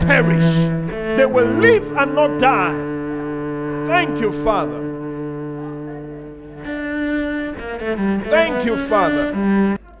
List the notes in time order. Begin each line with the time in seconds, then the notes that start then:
0.00 E3
0.91 A3
1.32 A2
1.77 D3
6.64 D4
7.58 A#3
7.79 A3
7.97 G3
8.24 A3
8.45 B3
8.68 C#4
8.88 D4
9.33 G3